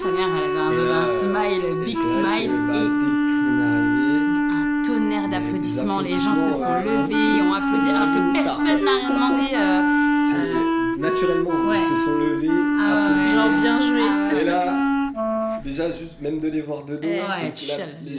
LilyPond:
\new Staff \with { instrumentName = "clarinet" } { \time 4/4 \tempo 4 = 123 fis'1 | e'4 d'2.~ | d'1~ | d'8 cis'4 b8 cis'8 d'4 cis'8~ |
cis'4. d'8 g'8 cis'4 d'8~ | d'4. e'4 fis'4 e'8~ | e'4. d'2~ d'8~ | d'2 cis'4 a4 | }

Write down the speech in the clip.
Ta mère, elle avait un, là, un smile, Et big c'est vrai smile. que, bah, et dès qu'on est arrivé, mais un tonnerre d'applaudissements. Les gens se sont euh, levés, on ont applaudi, alors que personne n'a rien demandé. euh, c'est Euh, naturellement, ouais. ils se sont levés, ah ouais, applaudis. Genre bien joué. Ah ouais. Et là, déjà juste même de les voir de dos, Eh, ouais, donc tu là, chiales, les